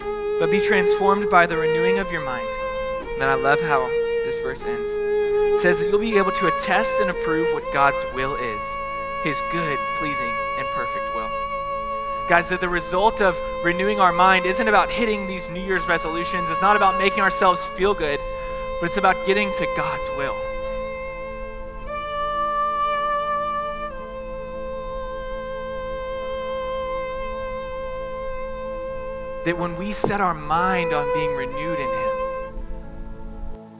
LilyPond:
\new Staff \with { instrumentName = "viola" } { \time 4/4 \tempo 4 = 59 gis'4. ais'8 c''4 ais'4~ | ais'8 gis'4. cis''8 c''8 ais'8 c''8 | cis''1~ | cis''8 c''2. cis''8~ |
cis''4. c''2~ c''8~ | c''4. d''2 c''8~ | c''1~ | c''2 b'4 c''4 | }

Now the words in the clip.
but be transformed by the renewing of your mind. And then I love how this verse ends. It says that you'll be able to attest and approve what God's will is, his good, pleasing, and perfect will. Guys, that the result of renewing our mind isn't about hitting these New Year's resolutions, it's not about making ourselves feel good, but it's about getting to God's will. That when we set our mind on being renewed in Him,